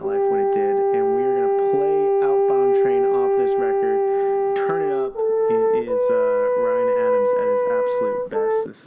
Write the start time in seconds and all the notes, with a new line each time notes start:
0.00 G4
5.14 A4
5.87 B4
8.32 A4